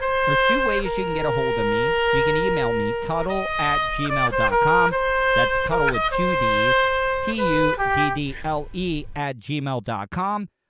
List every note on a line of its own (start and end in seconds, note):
0.00 0.82 C5
0.84 3.28 A#4
3.28 4.09 D#5
4.09 4.29 D5
4.31 4.50 C5
4.50 4.91 A#4
4.91 5.70 C5
5.70 5.91 A#4
5.93 6.11 D#5
6.11 7.33 C5
7.37 7.77 B4
7.77 8.18 G4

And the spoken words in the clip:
There's two ways you can get a hold of me. You can email me, Tuddle at gmail.com. That's Tuddle with two D's, T U D D L E at gmail.com.